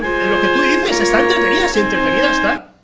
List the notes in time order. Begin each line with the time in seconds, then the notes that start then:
0.00 G#3 F4 C5 G#5
0.89 A#3 C#5 A#5
1.72 C4 D#4 C5 G#5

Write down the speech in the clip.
lo que tú dices, está entretenida, si entretenida está.